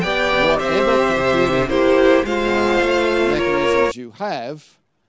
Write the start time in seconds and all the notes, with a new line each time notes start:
0.00 B3 G4 D5 G5
0.58 C4 C5 E5
1.15 C3
1.67 A#3 E4 G4 C5
2.24 G#3 F4 C5 F5
2.80 A3
3.37 A#3 A#4 C#5